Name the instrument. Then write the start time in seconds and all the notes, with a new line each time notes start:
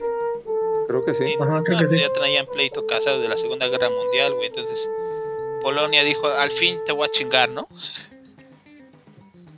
horn
0.00 A#4
0.45 A4
0.89 A#4
1.78 C5
2.47 B4
2.71 A4
3.61 B4
4.51 A4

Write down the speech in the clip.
Creo que sí. Sí, Ajá, creo no, que sí. Ya traían pleito casado de la Segunda Guerra Mundial, güey. Entonces, Polonia dijo, al fin te voy a chingar, ¿no?